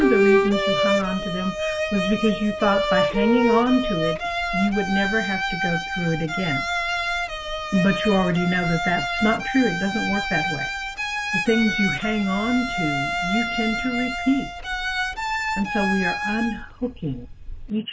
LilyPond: \new Staff \with { instrumentName = "violin" } { \time 4/4 \tempo 4 = 115 g'4 d''4 dis''2~ | dis''4 d''4 ais'4 dis''4 | f''4 g''2. | f''2 dis''2 |
f''2 g''2~ | g''4 gis''4 fis''4 f''4~ | f''1 | fis''4 a''4 gis''2 | }